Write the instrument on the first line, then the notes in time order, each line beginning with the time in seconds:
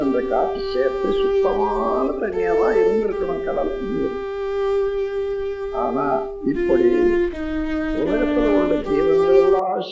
viola
0.00 G4
2.32 A4
3.10 G4
6.54 F4
7.32 D#4
8.06 D4
8.85 G4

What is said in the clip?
என்ற காற்று சேர்த்து சுத்தமான தண்ணியாக தான் இருந்திருக்கணும் கடல் நீர். ஆனால் இப்படி உலகத்தில் உள்ள ஜீவங்களெல்லாம்